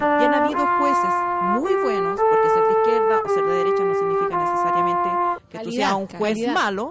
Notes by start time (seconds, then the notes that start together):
0.00 D4
0.53 F4
1.64 G4
2.17 A4
3.24 G4
4.32 F4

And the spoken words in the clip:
Y han habido jueces muy buenos, porque ser de izquierda o ser de derecha no significa necesariamente que tú Calidad, seas un juez calidad, malo.